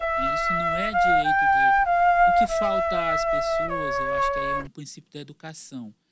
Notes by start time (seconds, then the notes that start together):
0.00 E5
0.92 F5
1.23 G5
1.85 F5
2.48 E5
3.69 C#5